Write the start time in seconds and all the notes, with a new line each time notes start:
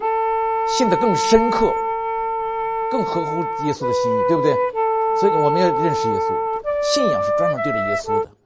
0.00 A4
3.79 B4
4.72 A4
6.63 D5
7.55 E5
8.03 A4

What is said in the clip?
信的更深刻，更合乎耶稣的心意，对不对？所以我们要认识耶稣，信仰是专门对着耶稣的，